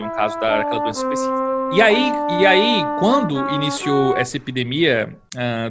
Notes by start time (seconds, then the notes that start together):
0.00 E4
0.48 D4
0.94 C4
1.91 D4
3.33 C#4
3.81 F#4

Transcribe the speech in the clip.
um caso daquela doença específica. E aí, e aí, quando iniciou essa epidemia uh,